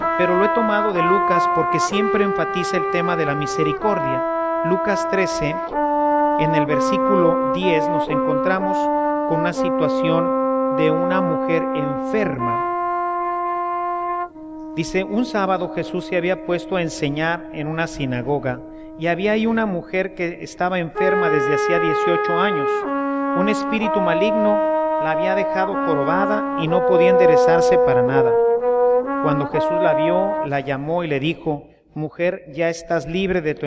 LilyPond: \new Staff \with { instrumentName = "trombone" } { \time 4/4 \tempo 4 = 63 e'4 f'4 g'2 | e'2 d'4 c'4 | d'8 c'8 d'4 c'2~ | c'4 f'2 dis'4~ |
dis'1~ | dis'2 gis'2 | cis'4 dis'2 cis'4 | b4. ais8 b8 cis'8 dis'4 | }